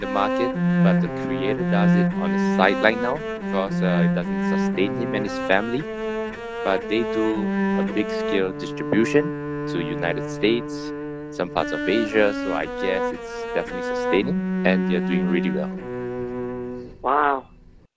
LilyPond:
\new Staff \with { instrumentName = "cello" } { \time 4/4 \tempo 4 = 114 c'4 f4 c4 f4 | g4 c'8 b8 a8 g8 f4 | g4 c4 c'8 ais8 a4 | ais4 a4 g4 a4 |
d1~ | d2 d'4 cis'4 | b4 ais4 b4 fis4~ | fis2 b,2 | }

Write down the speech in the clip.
the market, but the creator does it on the sideline now because uh, it doesn't sustain him and his family. But they do a big scale distribution to United States, some parts of Asia. So I guess it's definitely sustaining and they're doing really well. Wow.